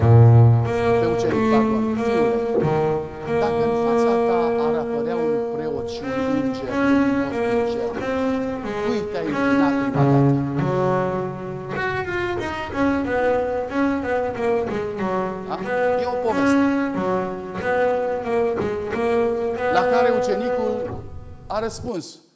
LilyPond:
\new Staff \with { instrumentName = "double bass" } { \time 4/4 \tempo 4 = 92 ais,4 ais4 a4 ais4 | dis4 ais2.~ | ais4~ ais16 c'4 cis'4 ais8.~ | ais16 c'4 gis4 cis'4 cis8.~ |
cis16 fis4.~ fis16 fis'8 f'8 dis'8 cis'8 | b4 cis'8 b8 ais8 gis8 fis4 | b4 cis'4 fis4 b4 | ais8 gis8 ais4 b2 | }